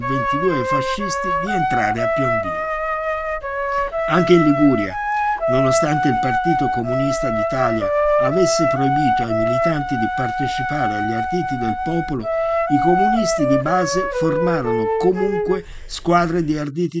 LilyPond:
\new Staff \with { instrumentName = "flute" } { \time 4/4 \tempo 4 = 123 cis''4 c''4 cis''4 fis''4 | e''4 dis''2 cis''4 | e''2 gis''4 e''4 | fis''2 e''2 |
d''4 e''4 fis''4 e''4 | fis''1~ | fis''4 e''4 fis''4 e''8 d''8 | cis''4 b'4 a'4 gis'4 | }